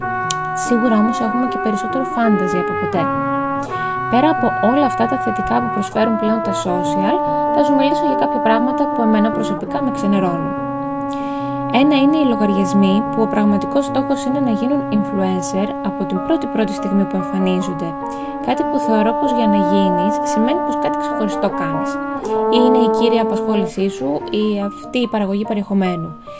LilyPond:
\new Staff \with { instrumentName = "trombone" } { \time 4/4 \tempo 4 = 81 fis'2. gis'4 | cis'4 fis'2. | e'4 d'2.~ | d'4 cis'2.~ |
cis'1~ | cis'1~ | cis'4 d'2.~ | d'4 cis'4 a2 | }